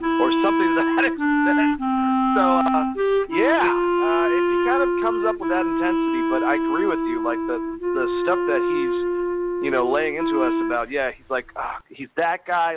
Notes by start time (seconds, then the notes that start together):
0.00 E4
1.16 D4
1.78 C4
2.95 G4
3.29 E4
3.58 F4
5.39 E4
7.79 F4
10.16 E4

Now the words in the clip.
or something to that extent. So uh, yeah, uh, if he kind of comes up with that intensity, but I agree with you, like the the stuff that he's you know laying into us about, yeah, he's like ah, he's that guy.